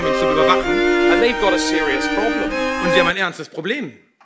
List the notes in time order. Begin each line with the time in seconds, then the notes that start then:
0.00 C4 G4 C5 D#5
0.61 D4 F4 A#4 F5
1.24 D#4 G5
1.88 D4
2.48 C4 C5 G#5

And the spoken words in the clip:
um ihn zu überwachen. And they've got a serious problem. Und sie haben ein ernstes Problem.